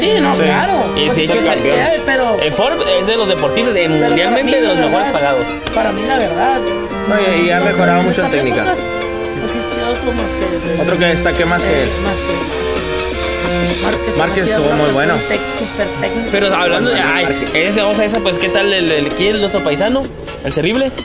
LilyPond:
<<
  \new Staff \with { instrumentName = "violin" } { \time 4/4 \tempo 4 = 96 d''4 dis''4 f''8 dis''8 d''4~ | d''4 dis''4 f''4 g''4 | f''4 dis''4 d''4 e''4 | f''4 g''4 f''8 g''4.~ |
g''4 gis''8 g''8 f''4 cis''4 | dis''4 f''4 cis''4 dis''4 | f''4 fis''2 f''4 | dis''4 cis''4 dis''4 f''4 | }
  \new Staff \with { instrumentName = "violin" } { \time 4/4 a'4 ais'4 c''4 ais'4 | d''4 c''4 ais'2~ | ais'4. a'8 ais'2 | a'4 c''2 d''4 |
c''2.~ c''8 ais'8 | a'8 ais'8 c''4 ais'4 gis'4~ | gis'4 ais'4 gis'2~ | gis'4 ais'4 gis'2 | }
  \new Staff \with { instrumentName = "viola" } { \time 4/4 d'4 g'4 f'4. ais'8 | gis'4 g'4 f'4 dis'4 | d'4 dis'4 f'4 g'4 | c'4 dis'4 f'2 |
e'4 f'2. | fis'4 f'2 dis'4 | cis'2 dis'4 cis'4 | dis'4 f'4 dis'4 cis'4 | }
  \new Staff \with { instrumentName = "cello" } { \time 4/4 fis4 g4 a4 ais4 | b4 c'4 d'4 dis'4 | ais4 c'4 ais8 gis8 g4 | f4 c'8 ais8 a4 ais4 |
c'4 f4 a4 ais8 cis'8 | c'8 ais8 a8 f8 ais4 c'4 | cis'8 c'8 ais4 c'4 cis'4 | c'4 ais4 c'4 cis'4 | }
>>